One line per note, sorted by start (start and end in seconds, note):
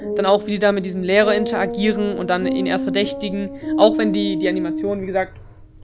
0.00 1.20 G#3
1.20 2.40 A#3
2.41 3.01 C4
3.01 3.61 C#4
3.62 4.82 D#4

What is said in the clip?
Dann auch, wie die da mit diesem Lehrer interagieren und dann ihn erst verdächtigen. Auch wenn die, die Animation, wie gesagt,